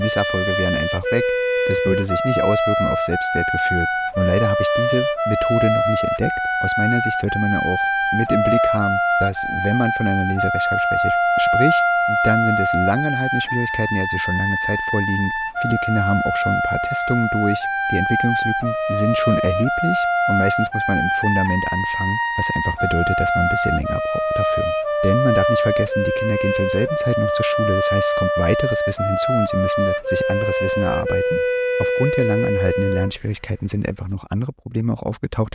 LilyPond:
\new Staff \with { instrumentName = "clarinet" } { \time 4/4 \tempo 4 = 58 d''4 b'4 e''4 fis''4 | d''4 e''4 fis''4 g''4 | e''8 f''8 g''4 f''2~ | f''8 g''8 a''2 f''4~ |
f''4 g''4 dis''4 f''4 | g''8 a''16 ais''4~ ais''16 f''4 dis''4 | d''4 c''4 d''2 | e''8 d''8 c''4 b'2 | }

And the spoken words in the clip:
Misserfolge wären einfach weg. Das würde sich nicht auswirken auf Selbstwertgefühl. Nur leider habe ich diese Methode noch nicht entdeckt. Aus meiner Sicht sollte man auch mit im Blick haben, dass wenn man von einer Leserechtschreibschwäche spricht, dann sind es langanhaltende Schwierigkeiten, die also schon lange Zeit vorliegen, Viele Kinder haben auch schon ein paar Testungen durch. Die Entwicklungslücken sind schon erheblich und meistens muss man im Fundament anfangen, was einfach bedeutet, dass man ein bisschen länger braucht dafür. Denn man darf nicht vergessen, die Kinder gehen zur selben Zeit noch zur Schule. Das heißt, es kommt weiteres Wissen hinzu und sie müssen sich anderes Wissen erarbeiten. Aufgrund der lang anhaltenden Lernschwierigkeiten sind einfach noch andere Probleme auch aufgetaucht.